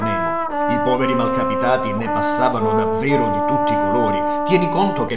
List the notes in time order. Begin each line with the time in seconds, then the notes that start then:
0.00 E4
0.50 D4
0.99 C4
2.05 D4
2.57 A3
3.07 D4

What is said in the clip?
Nemo. I poveri malcapitati ne passavano davvero di tutti i colori. Tieni conto che